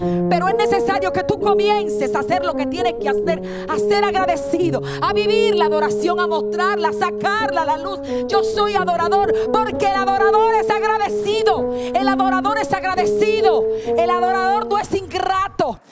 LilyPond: \new Staff \with { instrumentName = "tuba" } { \time 4/4 \tempo 4 = 130 f4 ais4 cis'4 gis4~ | gis4 cis'8 c'8 ais8 gis8 fis4 | gis4 cis'4 cis4 gis4~ | gis1 |
cis'4. b8 a8 gis8 fis8 gis8 | a8 b8 cis'8 b8 a2 | gis8 a8 b4 c'4 cis'4 | gis4 a4 ais2 | }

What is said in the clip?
Pero es necesario que tú comiences a hacer lo que tienes que hacer, a ser agradecido, a vivir la adoración, a mostrarla, a sacarla a la luz. Yo soy adorador porque el adorador es agradecido. El adorador es agradecido. El adorador no es ingrato.